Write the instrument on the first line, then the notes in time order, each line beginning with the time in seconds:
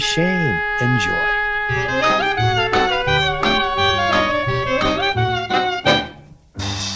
oboe
0.00 G#4
2.56 A4
2.90 B4
3.20 C#5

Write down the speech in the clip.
Shane. Enjoy.